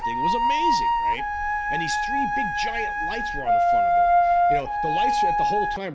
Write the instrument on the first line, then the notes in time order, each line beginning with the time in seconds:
flute
0.00 A#5
1.16 G#5
3.45 F5
4.64 G#5